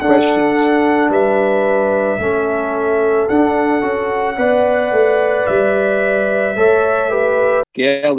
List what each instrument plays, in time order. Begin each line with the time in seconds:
0.00 tuba D4, trombone D4, horn A4, trumpet F#5
1.09 tuba G3, horn B4, trumpet E5
2.18 tuba A3, trombone C#4, horn A4
3.28 tuba D4, trombone D4, trumpet F#5
3.81 tuba C#4, trombone F#4
4.37 tuba B3, trombone B4, horn D5
4.91 tuba A3
5.46 tuba G3, trumpet E5
6.55 tuba A3, trombone A4, horn C#5
7.10 trombone G4, horn B4